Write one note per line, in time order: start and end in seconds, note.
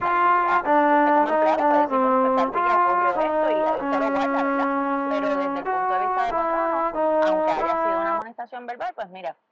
0.00 0.63 F4
0.65 1.28 D4
1.28 1.58 D#4
1.58 1.89 D4
1.89 2.52 C4
2.53 3.15 F4
3.15 3.78 D#4
3.79 5.65 C#4
5.65 6.28 F#4
6.30 6.93 E4
6.94 7.57 D#4
7.58 8.22 E4